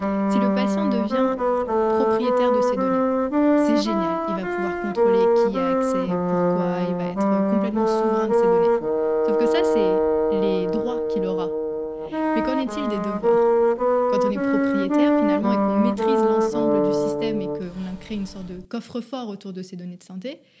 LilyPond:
\new Staff \with { instrumentName = "bassoon" } { \time 4/4 \tempo 4 = 109 g2 c'8 b8 a4 | b4 c'4 d'4 e'4 | f'4 ais4 c'4 f4~ | f4 g4 a4 ais4 |
dis1~ | dis2 dis'4 gis4 | ais4 b4 cis'4 d'4 | g4 a4 d2 | }